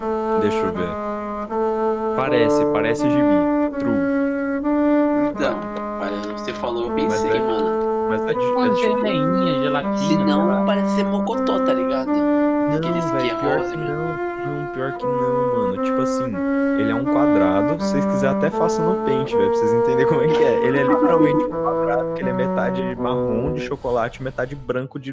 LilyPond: \new Staff \with { instrumentName = "bassoon" } { \time 4/4 \tempo 4 = 81 a4 gis4 a4 d4 | d'4 cis'4~ cis'16 d'4 gis8.~ | gis4~ gis16 a2 b8.~ | b16 c'4 g2 c'8.~ |
c'16 d'4 e'4 f'4.~ f'16~ | f'16 b4 c'8. cis'4 d'4 | g4 a4 ais2 | b4 e4 fis4 b,4 | }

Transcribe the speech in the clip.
Deixa eu ver. Parece, parece gibi. True. Então, você falou, eu Mas pensei, é- mano. Mas é, de- Uma é tipo. geleinha, gelatina. Se não, parece ser mocotó, tá ligado? Não, que é velho, pior rosa, que não. Não, pior que não, mano. Tipo assim, ele é um quadrado. Se vocês quiserem, até façam no pente, velho, pra vocês entenderem como é que é. Ele é literalmente um quadrado, que ele é metade marrom de chocolate, metade branco de